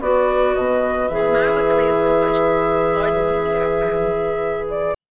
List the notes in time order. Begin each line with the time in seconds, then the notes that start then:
0.00 B3 F#4 B4 D5
0.54 B2 D#5
1.08 E3 G#4 E5
4.69 D5